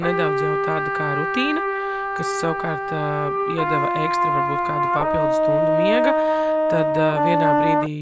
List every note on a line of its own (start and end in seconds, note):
0.02 3.57 G4
3.57 5.00 F4
5.02 7.15 D#4
7.15 7.86 D4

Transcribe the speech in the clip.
nedaudz jau tāda kā rutīna, kas savukārt uh, iedeva ekstra varbūt kādu papildu stundu miega, tad uh, vienā brīdī